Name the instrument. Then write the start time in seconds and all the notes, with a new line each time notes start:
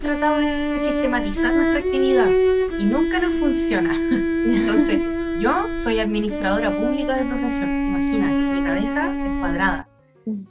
viola
0.02 D4
1.36 E4
1.79 F#4
2.69 E4
6.28 D4
7.14 C#4